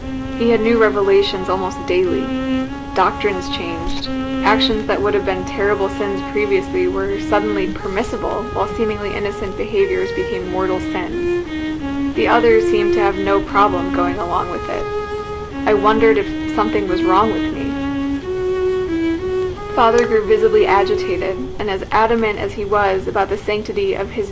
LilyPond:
\new Staff \with { instrumentName = "viola" } { \time 4/4 \tempo 4 = 89 c'4. cis'4. c'4 | cis'2 c'4 cis'4~ | cis'2~ cis'8 dis'4 gis'8~ | gis'2~ gis'8 ais'4 dis'8~ |
dis'8 f'8 dis'8 cis'8 dis'8 f'4 dis'8 | cis'4 gis'2 cis'4 | dis'4 e'8 dis'8 cis'4 fis'4 | e'8 fis'8 gis'4 fis'2 | }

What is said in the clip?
He had new revelations almost daily. Doctrines changed. Actions that would have been terrible sins previously were suddenly permissible, while seemingly innocent behaviors became mortal sins. The others seemed to have no problem going along with it. I wondered if something was wrong with me. Father grew visibly agitated, and as adamant as he was about the sanctity of his